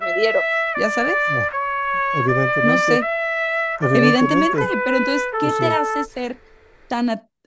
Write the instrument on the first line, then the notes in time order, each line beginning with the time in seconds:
trumpet
0.00 E5
0.74 D5
1.52 C#5
2.27 D5
3.01 E5
3.81 D5
4.16 C#5
4.56 B4
5.33 A4